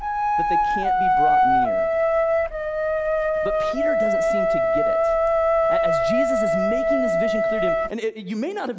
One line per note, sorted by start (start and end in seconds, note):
0.00 0.83 G#5
0.83 1.64 F#5
1.64 2.48 E5
2.50 3.73 D#5
3.73 7.89 E5